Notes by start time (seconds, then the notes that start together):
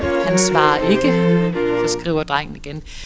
0.00 A#3 C#4 F4 C#5
0.25 F#3 F#4 A#4
0.51 D#3 C5
0.74 C3 D#4 A4
0.90 G4
1.02 F3 C4 A4
1.28 F4
1.38 D#4
1.52 A#2 D4 F4 A#4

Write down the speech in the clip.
Han svarer ikke. Så skriver drengen igen.